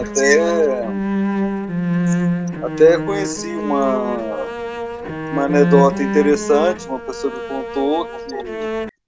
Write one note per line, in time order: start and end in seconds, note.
0.00 0.83 G#3
0.83 1.68 G3
1.68 2.52 F3
2.55 3.35 D#3
3.35 4.19 G#3
4.19 5.03 A#3
5.08 5.47 D#3
5.47 5.90 F3
5.90 6.33 G3
6.34 6.76 G#3
6.76 8.45 A#3
8.45 8.87 A3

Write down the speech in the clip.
Até, até conheci uma, uma anedota interessante, uma pessoa me contou que